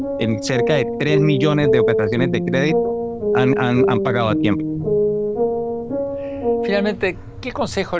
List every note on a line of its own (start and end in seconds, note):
0.00 0.53 C#4
0.53 1.07 A#3
1.07 1.61 G3
1.61 2.14 A3
2.15 2.68 F3
2.68 3.19 A#3
3.19 3.73 G#3
3.75 4.26 G3
4.26 4.79 D#3
4.83 5.35 G#3
5.35 5.88 A#3
5.89 6.41 C#4
6.41 6.95 A#3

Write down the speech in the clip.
en cerca de 3 millones de operaciones de crédito, han, han, han pagado a tiempo. Finalmente, ¿qué consejo